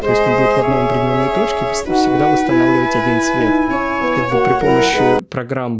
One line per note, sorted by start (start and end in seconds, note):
0.00 0.61 G#3
0.00 1.84 G#4
0.00 0.61 C5
0.00 0.61 D#5
0.61 1.86 C#4
0.61 1.84 C#5
0.61 1.83 E5
1.84 2.46 D#4
1.84 2.43 F#4
1.84 3.69 B4
1.84 2.48 F#5
2.43 4.27 E4
2.43 3.36 E4
2.43 4.29 G#5
3.36 3.67 D#4
3.69 4.00 C#4
3.69 4.60 C#5
4.00 4.30 B3
4.28 4.60 A#3
4.28 4.59 F#4
4.28 5.19 F#5
4.60 4.91 F#3
4.60 4.92 E4
4.60 4.90 A#4
4.90 5.19 G#3
4.90 5.19 D#4
4.90 5.19 B4